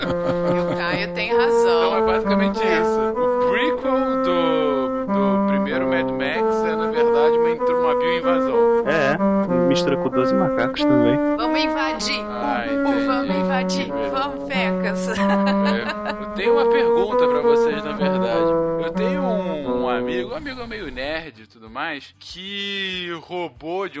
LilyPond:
\new Staff \with { instrumentName = "bassoon" } { \time 4/4 \tempo 4 = 95 f2 ais4 a8 g8 | a4 b4 c'2 | g4 c4 a4 ais4 | b4 c'8 ais8 gis8 g8 f4 |
c'4 d'4 dis'4 gis4 | cis'4 fis4 cis4 fis4 | g4 gis4 ais4 b8 ais8 | gis8 fis8 e4 fis4 b,4 | }